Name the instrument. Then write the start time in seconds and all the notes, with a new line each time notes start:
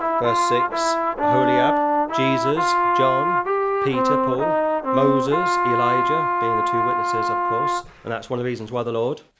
trombone
0.00 E4
0.24 F4
0.71 E4
1.17 D4
2.09 E4
2.56 F4
3.45 G4
3.91 C4
4.39 D#4
4.83 C4
5.31 F4